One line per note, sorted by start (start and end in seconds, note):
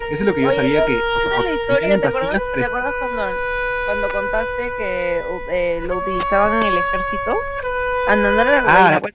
0.00 2.34 A#4
2.36 5.89 B4
5.89 7.63 C#5
7.63 8.80 B4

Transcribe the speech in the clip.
Eso es lo que yo Oye, sabía esa- que, o sea, Esa es la historia, ¿te acuerdas, ¿te acuerdas cuando, cuando contaste que eh, lo utilizaban en el ejército? No era la Ah, ¿cuál?